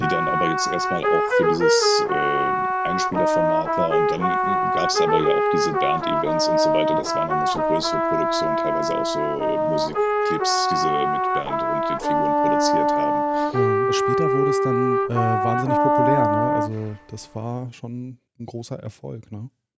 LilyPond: \new Staff \with { instrumentName = "trombone" } { \time 4/4 \tempo 4 = 115 fis'2 gis'8 b'16 gis'16 ais'8 gis'8 | fis'2 dis'4 e'8 gis'8 | fis'4. gis'16 a'16 gis'4 fis'8 e'8 | dis'4. e'8 fis'8 dis'8 e'4~ |
e'2 dis'4 gis'4 | fis'2 e'4 d'4~ | d'2 g'2~ | g'4 fis'4 d'2 | }